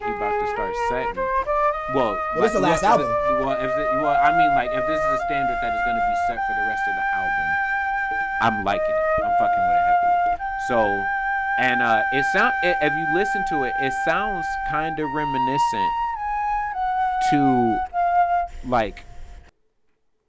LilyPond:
\new Staff \with { instrumentName = "flute" } { \time 4/4 \tempo 4 = 104 gis'4 ais'4 c''8 d''8 dis''4~ | dis''4 d''4 dis''4 f''4 | dis''4 f''2 g''4~ | g''2. dis''4 |
f''2 g''2~ | g''1~ | g''2 ais''2 | gis''4 fis''2 f''4 | }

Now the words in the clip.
he about to start setting. Well, Well, this but- the last well, if album. it- well, if it, well, I mean, like, if this is a standard that is going to be set for the rest of the album, I'm liking it. I'm fucking with it heavily. So, and uh, it sound it, if you listen to it, it sounds kind of reminiscent to like